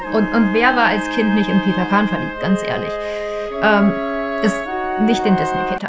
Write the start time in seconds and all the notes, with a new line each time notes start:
0.00 G#3 D#4 C5 G#5
2.34 G#4 D#5
3.49 C#4 C#5 E5
4.64 D#4 F#4 F#5
5.22 C5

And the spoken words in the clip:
und, und wer war als Kind nicht in Peter Pan verliebt, ganz ehrlich. Ähm, es nicht den Disney Peter